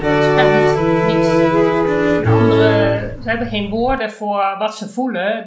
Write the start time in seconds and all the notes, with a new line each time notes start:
0.00 D3 F#4 A4 D5
0.73 E3 E4 B4
1.50 G#4
1.86 D4
2.23 A2 C#4 E4 A4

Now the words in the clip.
Omdat ze gewoon Ja. niet, niet een andere. Ze hebben geen woorden voor wat ze voelen.